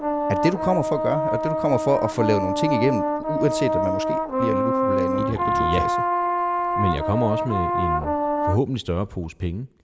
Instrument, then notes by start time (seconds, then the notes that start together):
trombone
0.00 D4
0.55 D#4
2.15 D4
3.22 D#4
4.28 C4
5.37 F4
6.97 D#4
7.48 F4
8.03 D4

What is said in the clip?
Er det det, du kommer for at gøre? Er det det, du kommer for at få lavet nogle ting igennem, uanset at man måske bliver lidt upopulær i nogle af de her kulturkredse? Men jeg kommer også med en forhåbentlig større pose penge,